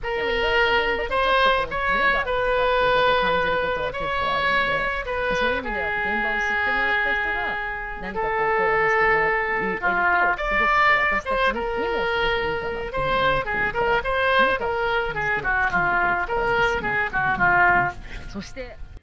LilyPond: \new Staff \with { instrumentName = "oboe" } { \time 4/4 \tempo 4 = 107 ais'2 c''4 cis''4 | b'2. cis''4~ | cis''4 b'4 gis'2~ | gis'2~ gis'8 a'4.~ |
a'4. f'4 d''4. | c''8 ais'2~ ais'8 c''4 | gis'8 ais'8 c''4 ais'4 gis'8 fis'8 | f'4 ais'4 gis'8 fis'8 f'4 | }